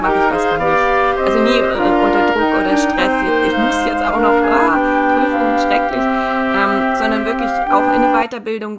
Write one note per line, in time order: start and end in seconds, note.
0.00 0.57 D#4
0.00 0.30 G4
0.00 0.32 A#4
0.00 0.30 G5
0.30 0.59 G#4
0.30 0.59 C5
0.30 1.17 F5
0.57 1.16 B3
0.57 1.74 G4
0.57 1.15 D5
1.15 1.76 C4
1.15 1.74 C5
1.15 1.75 D#5
1.74 2.36 D4
1.74 2.33 F4
1.74 2.91 A#4
1.74 2.36 F5
2.34 4.11 D#4
2.34 2.66 D#4
2.34 3.51 G5
2.66 2.96 D4
2.96 3.25 C4
2.96 4.13 C5
3.25 3.54 A#3
3.51 4.13 G#3
3.51 4.69 F5
4.13 4.72 A#3
4.13 5.89 D4
4.13 4.42 A#4
4.42 4.70 G#4
4.70 5.89 B3
4.70 8.23 G4
4.70 5.30 G5
5.31 5.90 F5
5.89 7.65 C4
5.89 7.37 E5
7.37 7.65 F5
7.65 8.23 B3
7.65 8.23 D4
7.65 8.23 G5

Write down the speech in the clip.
mache ich was für mich. Also nie äh, unter Druck oder Stress, jetzt, ich muss jetzt auch noch, ah, Prüfung, schrecklich, ähm, sondern wirklich auch in eine Weiterbildung